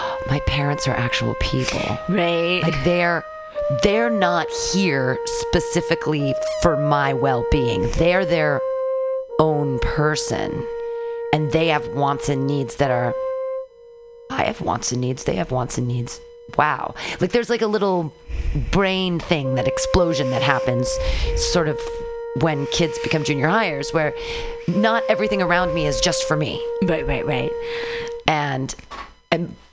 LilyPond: \new Staff \with { instrumentName = "horn" } { \time 4/4 \tempo 4 = 68 c''2 dis''2 | d''4 ais'2 dis''4 | ais'4 c''4. ais'4.~ | ais'2~ ais'8 c''4 ais'8~ |
ais'1~ | ais'2 c''2 | ais'1 | c''2 ais'2 | }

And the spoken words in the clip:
my parents are actual people. Right. Like they're they're not here specifically for my well-being. They're their own person and they have wants and needs that are I have wants and needs, they have wants and needs. Wow. Like there's like a little brain thing, that explosion that happens sort of when kids become junior highers where not everything around me is just for me right, right, right. and and